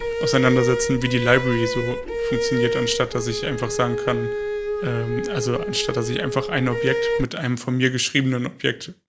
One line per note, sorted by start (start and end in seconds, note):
0.00 1.00 A#4
1.00 2.04 B4
2.08 3.09 A#4
3.09 6.71 G#4
6.71 7.23 A#4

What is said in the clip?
auseinandersetzen, wie die Library so funktioniert, anstatt dass ich einfach sagen kann, ähm, also anstatt dass ich einfach ein Objekt mit einem von mir geschriebenen Objekt